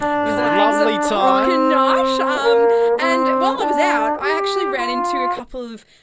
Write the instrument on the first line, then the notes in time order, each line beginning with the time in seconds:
trombone
0.00 D4
1.19 C4
2.41 A#3
2.98 C4
3.60 D4
4.21 G4
4.77 F4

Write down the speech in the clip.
It was a lovely was a time. rockin' night. Um, and while I was out, I actually ran into a couple of